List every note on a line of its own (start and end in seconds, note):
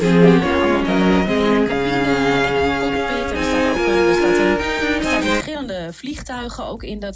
0.00 0.42 F3
0.00 0.42 C4
0.00 0.40 G#4
0.00 0.22 G#4
0.22 0.42 G4
0.40 0.62 A#3
0.40 1.25 C#4
0.40 0.85 F4
0.40 0.82 C#5
0.62 0.83 G#3
0.84 1.27 F#3
0.84 1.27 A#4
0.84 1.68 D#5
1.25 1.66 G#3
1.25 1.66 C4
1.25 3.76 G#4
1.66 2.91 C#3
1.66 3.33 C#4
1.66 3.34 F5
2.95 3.35 C#4
3.33 3.76 C4
3.33 3.74 D#4
3.33 4.58 G#5
3.74 4.18 A#3
3.74 4.58 F4
3.74 5.01 A#4
4.19 4.60 D4
4.58 5.41 D#4
4.58 4.81 D#4
4.58 4.99 G5
4.81 5.01 D4
5.01 5.22 C4
5.01 5.21 D#5
5.01 5.21 G#5
5.21 5.41 G#3
5.21 5.41 C5
5.21 5.41 G5